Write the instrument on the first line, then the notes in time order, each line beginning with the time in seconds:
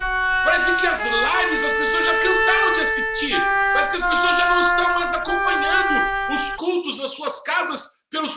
oboe
0.00 F#4
0.98 G#4
1.32 A4
3.30 G4
4.00 F4
5.26 G4